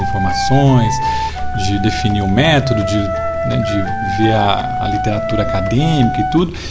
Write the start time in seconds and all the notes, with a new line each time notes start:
0.00 G5
0.67 A5
1.32 F#5
2.58 E5
3.84 G5
4.49 F#5
5.10 E5
5.76 F#5